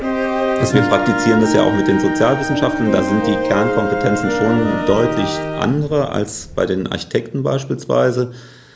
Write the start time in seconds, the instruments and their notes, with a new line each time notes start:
0.00 tuba C4, cello G4, violin C5, clarinet D#5
0.68 tuba D4, cello F4, violin A#4, clarinet F5
1.40 tuba D#4, cello D#4, clarinet G5
2.49 tuba D4
2.84 tuba C4, violin C5
3.20 tuba A#3
3.53 tuba G#3, clarinet F5
4.23 tuba A#3, cello D4, violin A#4
4.62 clarinet D#5
4.93 tuba D#3, cello G4